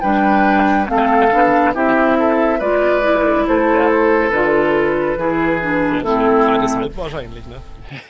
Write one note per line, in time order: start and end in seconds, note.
0.00 0.88 G3
0.00 0.86 D4
0.00 0.87 B4
0.00 0.86 G5
0.86 1.31 A3
0.86 1.29 C4
0.86 1.74 A4
0.86 1.74 F5
1.31 1.74 B3
1.31 1.73 D4
1.74 2.60 C4
1.74 2.59 E4
1.74 2.17 G4
1.74 2.61 E5
2.19 2.58 A4
2.58 3.46 G#3
2.58 3.02 F4
2.58 3.44 B4
2.58 3.46 D5
3.02 4.30 E4
3.47 4.30 A3
3.47 5.18 A4
3.47 4.30 C5
4.30 5.16 D3
4.30 5.17 F4
4.30 6.01 B4
5.16 6.02 E3
5.16 5.60 E4
5.16 6.03 G#4
5.61 6.03 D4
6.02 6.87 A3
6.02 6.89 C4
6.02 6.89 E4
6.02 6.89 A4